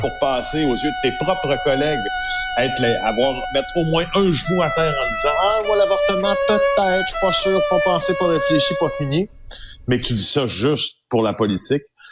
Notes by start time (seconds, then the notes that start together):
0.00 F#5
4.44 E5
5.63 D5
6.23 C#5
6.81 F#5
7.13 E5
7.41 D5
8.00 C#5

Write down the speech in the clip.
pour passer aux yeux de tes propres collègues, être avoir mettre au moins un genou à terre en disant ah voilà l'avortement peut-être, je suis pas sûr, pas pensé, pas réfléchi, pas fini, mais que tu dis ça juste pour la politique